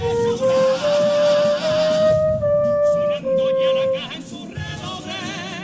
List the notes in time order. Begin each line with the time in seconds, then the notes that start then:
0.00 A#4
0.39 C5
0.80 D5
1.61 D#5
2.40 D5
3.23 C5